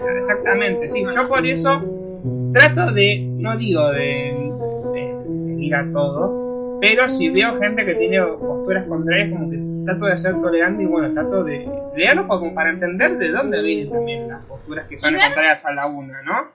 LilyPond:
\new Staff \with { instrumentName = "tuba" } { \time 4/4 \tempo 4 = 134 b4 ais4 b4 e4 | fis4 b,2.~ | b,8. b4. ais8 b4 e16~ | e4.~ e16 b2 c'16~ |
c'8. b4 a4 b4 e16~ | e2. e'4 | dis'4 b4 cis'4 fis4~ | fis4 b4 gis4 ais4 | }